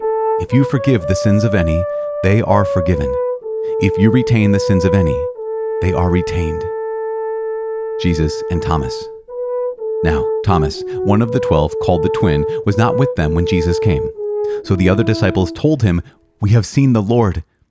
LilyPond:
\new Staff \with { instrumentName = "horn" } { \time 4/4 \tempo 4 = 123 a'4 b'8 cis''8 d''2~ | d''4 cis''4 b'4 a'4~ | a'4 b'2 a'4~ | a'1~ |
a'2. b'4 | a'4. g'8 fis'4 b'4 | a'2 b'4 a'4~ | a'4 gis'4 e'2 | }